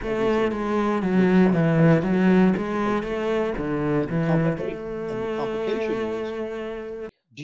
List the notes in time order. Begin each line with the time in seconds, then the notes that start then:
0.02 A3
0.51 G#3
1.02 F#3
1.53 E3
2.02 F#3
2.57 G#3
3.02 A3
3.57 D3
4.09 E3
4.57 A3